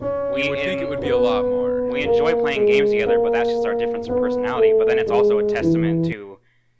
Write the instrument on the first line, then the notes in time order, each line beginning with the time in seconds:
tuba
0.00 C#4
1.02 B3
2.04 A#3
2.54 G#3
3.06 A#3
4.08 B3
4.55 A3
5.07 G#3
5.61 E3